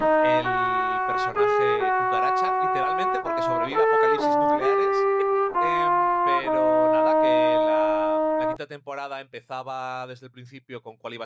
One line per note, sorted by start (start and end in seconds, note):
0.00 0.43 D#4
0.43 1.34 F#4
1.35 1.80 G#4
1.80 3.25 F#4
3.25 3.70 E4
3.74 4.19 A4
4.19 4.60 D4
4.60 5.51 G4
5.54 6.43 F4
6.43 8.57 D#4